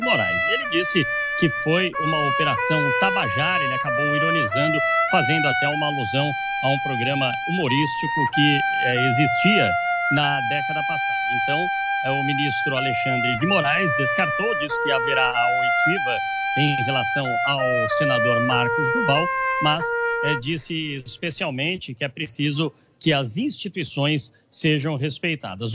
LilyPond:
\new Staff \with { instrumentName = "trumpet" } { \time 4/4 \tempo 4 = 94 e''4 d''2 cis''4 | b'4 cis''4 d''4 e''4 | fis''4 g''2. | ais''4 g''4 f''2 |
g''1 | f''4 d''2 ais'4 | f''4 g''2 f''8 dis''8 | d''4 ais'4 c''4 ais'4 | }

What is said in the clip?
Moraes. E ele disse que foi uma operação Tabajara, ele acabou ironizando, fazendo até uma alusão a um programa humorístico que é, existia na década passada. Então, o ministro Alexandre de Moraes descartou, disse que haverá a oitiva em relação ao senador Marcos Duval, mas é, disse especialmente que é preciso que as instituições sejam respeitadas.